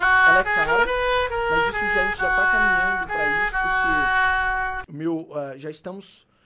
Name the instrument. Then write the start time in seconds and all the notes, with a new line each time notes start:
oboe
0.00 F#4
0.45 G#4
0.66 A#4
0.86 B4
1.29 A#4
1.72 G#4
2.18 F#4
3.08 G#4
3.52 F#4